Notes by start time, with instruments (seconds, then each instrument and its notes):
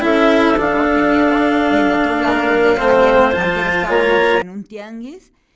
0.00 bassoon C#4, cello E4, clarinet A4 E5
0.56 bassoon D4, cello D4, clarinet F5
2.24 bassoon A#3, clarinet A#4
2.76 bassoon A3, cello C4, clarinet C5
3.31 bassoon F3, cello F4, clarinet A5
3.88 bassoon A#3, clarinet C#5 A#5